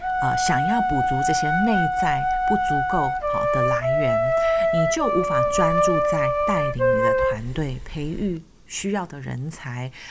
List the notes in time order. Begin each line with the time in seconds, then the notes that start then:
0.00 F#5
3.21 D5
3.80 E5
4.98 D5
6.78 C5